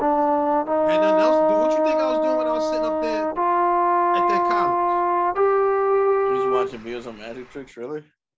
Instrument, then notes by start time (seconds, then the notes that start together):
trombone
0.00 D4
0.66 D#4
3.35 F4
5.35 G4